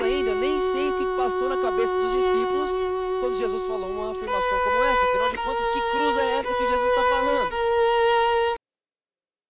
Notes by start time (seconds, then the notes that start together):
0.00 F#4
4.26 B4
5.36 A#4
6.43 B4
7.50 A#4